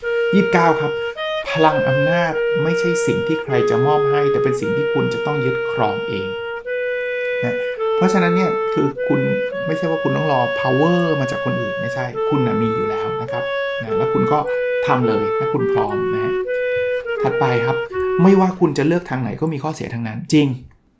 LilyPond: \new Staff \with { instrumentName = "clarinet" } { \time 4/4 \tempo 4 = 104 ais'2 dis''8 cis''8 c''4 | ais'2 gis'2 | ais'2.~ ais'8 b'8~ | b'4. a'2 b'8~ |
b'8 cis''2.~ cis''8~ | cis''4 a'2 cis''4 | a'4 b'4 a'4 g'8 fis'8~ | fis'8 b'4 ais'16 gis'16 ais'4 fis'4 | }